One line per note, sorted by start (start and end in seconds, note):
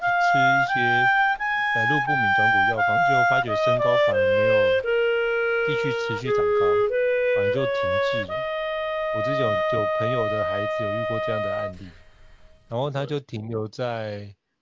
0.00 0.67 F5
0.67 1.36 G5
1.38 2.06 G#5
2.06 2.75 G5
2.76 3.45 F5
3.46 3.77 D#5
3.77 4.12 D5
4.12 4.81 C5
4.83 6.21 A#4
6.24 6.89 G#4
6.89 7.56 B4
7.56 8.25 C#5
8.28 11.72 D#5